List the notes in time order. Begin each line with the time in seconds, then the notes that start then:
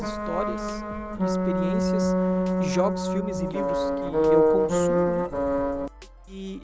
0.00 G#3
1.18 F#3
3.52 C#3
4.11 D#3
4.68 F3
5.31 C#3